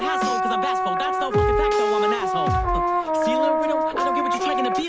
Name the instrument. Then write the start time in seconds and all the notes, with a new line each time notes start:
trombone
0.00 F#4
1.30 G#4
2.20 F#4
2.64 F4
3.05 D#4
3.95 F4
4.39 F#4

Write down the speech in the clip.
hassle, cause I'm bashful. That's no fucking fact though, I'm an asshole. Uh, See, little widow, I don't get what you're trying to be,